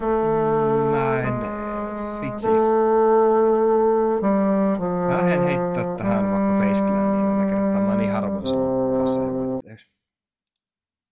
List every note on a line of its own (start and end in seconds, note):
0.00 1.19 A3
1.22 2.41 G#3
2.41 4.21 A3
4.21 4.78 G3
4.78 5.98 F3
6.02 8.41 G3
8.41 9.61 C3